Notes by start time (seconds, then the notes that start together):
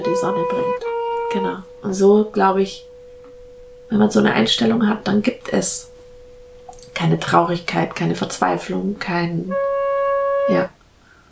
0.00 B4
0.80 A#4
1.55 B4
9.47 C#5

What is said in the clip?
die Sonne bringt. Genau. Und so glaube ich, wenn man so eine Einstellung hat, dann gibt es keine Traurigkeit, keine Verzweiflung, kein, ja,